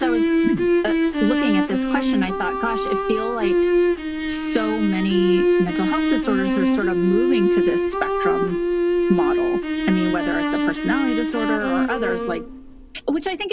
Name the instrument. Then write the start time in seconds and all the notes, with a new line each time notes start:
viola
0.00 E4
0.57 F4
0.86 E4
1.13 D4
1.67 C4
2.28 G4
3.39 F4
3.98 D#4
5.09 F4
5.68 D#4
6.23 C4
6.80 F4
7.91 G4
8.49 F4
9.62 D#4
10.17 D4
10.74 D#4
11.33 D4
11.60 C4
11.88 A#3